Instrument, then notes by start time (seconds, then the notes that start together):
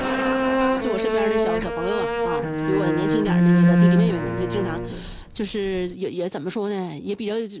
cello
0.00 C4
0.80 A3
1.63 A#3
2.42 D#3
3.27 F3
4.08 A#2